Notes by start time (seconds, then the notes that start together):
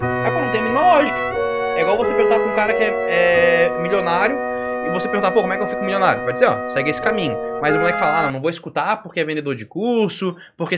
0.00 B2 F#4 B4 D#5
0.68 B3
0.99 E5
1.31 A#3 C#5 F#5
1.99 G#3 G#4 B4 E5
2.66 A#3 F#4 C#5
3.33 B3 B4 D#5
7.02 A#3
7.66 G#3 G#4 F5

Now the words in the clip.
Aí, pô, não tem a mínima lógica. É igual você perguntar pra um cara que é, é milionário e você perguntar, pô, como é que eu fico milionário? Vai dizer, ó, segue esse caminho. Mas o moleque fala, ah, não, não vou escutar porque é vendedor de curso, porque